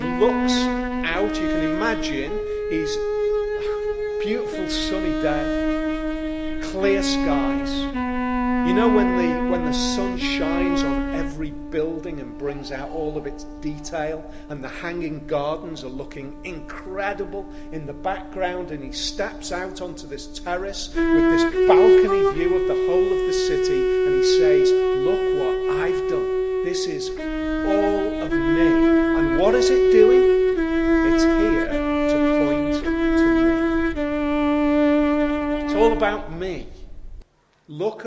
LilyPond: \new Staff \with { instrumentName = "viola" } { \time 4/4 \tempo 4 = 53 b4 dis'4 gis'2 | dis'2 cis'4 b4~ | b4 cis'4 d'2~ | d'1~ |
d'2~ d'8 e'8 fis'8 g'16 fis'16~ | fis'1 | dis'4 e'4 fis'4 e'4 | d'4 e'4 d'2 | }